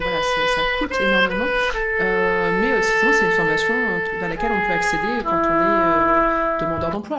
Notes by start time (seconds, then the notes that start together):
0.00 B4
0.90 C5
1.29 B4
1.74 A4
4.36 G#4
5.23 E4